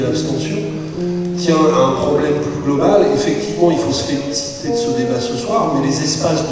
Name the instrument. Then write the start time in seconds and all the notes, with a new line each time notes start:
tuba
0.00 D#3
0.96 F3
1.88 F#3
2.80 G#3
3.72 C#4
4.66 A#3
5.57 D#3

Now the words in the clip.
l'abstention, tient à un problème plus global. Effectivement, il faut se féliciter de ce débat ce soir, mais les espaces